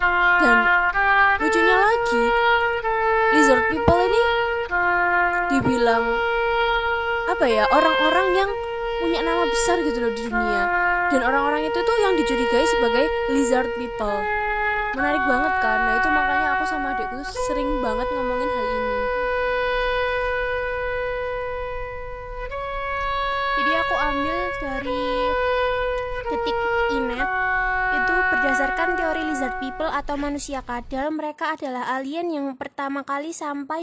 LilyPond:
\new Staff \with { instrumentName = "oboe" } { \time 4/4 \tempo 4 = 64 f'4 g'8 a'8 ais'4 a'4 | ais'4 f'4 ais'2 | c''4 ais'2 f'4 | ais'2. gis'4 |
fis'2~ fis'8 b'4.~ | b'1 | cis''2~ cis''8 b'4. | ais'4 fis'2. | }